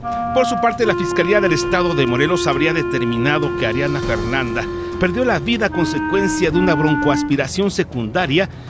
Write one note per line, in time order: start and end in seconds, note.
0.02 0.80 A#3
0.80 5.66 F4
5.68 6.49 D#4
6.49 7.30 D4